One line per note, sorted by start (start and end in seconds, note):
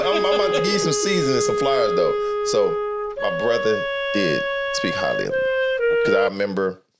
0.00 3.16 G#4
3.16 5.26 C#5
5.28 5.78 C5
5.78 6.29 A#4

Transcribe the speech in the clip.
I'm, I'm about to give you some seasoning and some flyers though. So my brother did speak highly of you because I remember